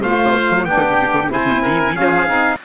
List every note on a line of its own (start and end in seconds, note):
0.00 0.64 A3
0.00 0.65 F4
0.00 0.65 C5
0.00 0.64 F5
0.64 1.29 B3
0.64 1.28 D4
0.64 1.31 G4
0.64 1.29 G5
1.28 1.95 C4
1.28 1.92 E4
1.28 1.61 C5
1.28 1.95 G#5
1.61 1.94 A#4
1.95 2.27 C#4
1.95 2.26 F4
1.95 2.56 G#4
1.95 2.56 F5
2.26 2.56 C4
2.26 2.56 D#4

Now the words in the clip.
Also es dauert 45 Sekunden, bis man die wieder hat.